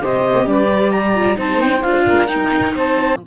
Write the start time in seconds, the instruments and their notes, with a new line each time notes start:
0.00 cello C3, viola G4, saxophone C5, clarinet D#5
0.45 cello G3, saxophone B4, clarinet D5
0.91 saxophone D5, clarinet A#5
1.14 viola F4
1.35 cello C4, viola D#4, saxophone C5, clarinet A5
1.60 clarinet G5
1.82 cello D4, viola F4, clarinet F5
2.06 saxophone A#4
2.27 viola D#4, cello D#4, clarinet G5
2.74 cello C4, saxophone C5, clarinet A5